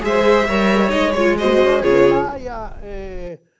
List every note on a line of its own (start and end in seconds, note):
0.00 0.47 G#3
0.00 0.45 G#4
0.00 0.47 C5
0.00 0.90 E5
0.47 0.92 G3
0.47 0.88 A#4
0.47 1.36 C#5
0.88 1.82 G#3
0.88 1.11 D#4
0.88 1.12 D#5
1.14 1.38 F4
1.14 1.36 C#5
1.38 1.82 F#4
1.38 1.81 C5
1.38 1.82 D#5
1.81 2.26 C#3
1.81 2.27 F4
1.81 2.26 G#4
1.81 2.28 C#5